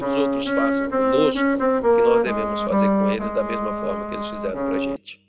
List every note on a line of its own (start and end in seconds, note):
0.00 0.44 C#3
0.44 0.89 C#4
0.90 1.34 C4
1.34 1.57 C#4
1.59 1.81 C4
1.82 2.25 A#3
2.25 2.70 G#3
2.70 3.15 G3
3.19 4.53 G#3
4.53 4.96 C#3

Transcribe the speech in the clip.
os outros façam conosco que nós devemos fazer com eles da mesma forma que eles fizeram para a gente.